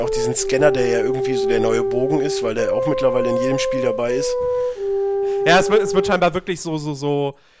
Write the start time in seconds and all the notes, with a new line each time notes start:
0.00 A4
0.36 G4
2.55 C5
4.04 B4
4.76 G4